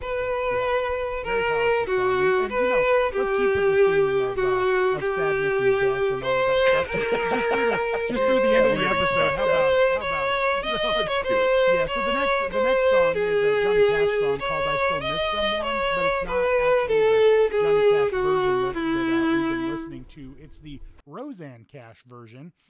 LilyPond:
\new Staff \with { instrumentName = "violin" } { \time 4/4 \tempo 4 = 96 b'2 ais'4 fis'4 | b'4 g'2 fis'4 | g'2 c''4 ais'4~ | ais'4 c''4 cis''4 c''4 |
cis''4 dis''8. cis''16 c''4 cis''4 | c''4 gis'2 cis''4 | dis''4 cis''4 b'4 a'4 | gis'4 fis'4 e'2 | }